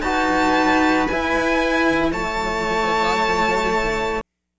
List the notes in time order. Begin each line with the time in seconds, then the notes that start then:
0.00 D#4 F#4 B4 A5
1.07 E4 G#5
2.11 A3 C#5 A5